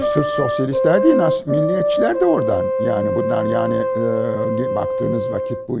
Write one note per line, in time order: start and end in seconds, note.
0.00 0.69 D5
0.71 1.43 C5
1.47 2.13 D5
2.13 5.70 C5